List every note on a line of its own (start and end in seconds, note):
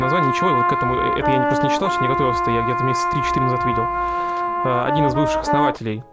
0.00 1.20 F4
1.20 1.81 D4
1.84 4.85 F4
4.85 5.13 D4
5.13 5.43 D#4
5.44 5.74 D4